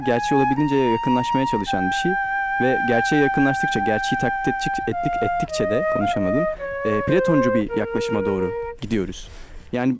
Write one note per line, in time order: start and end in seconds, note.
0.00 0.55 G#5
0.55 1.64 A#5
1.66 4.91 G5
4.91 5.46 F5
5.48 6.00 D#5
6.00 6.13 F5
6.13 6.54 D#5
6.58 7.07 C#5
7.07 7.62 C5
7.68 8.77 A#4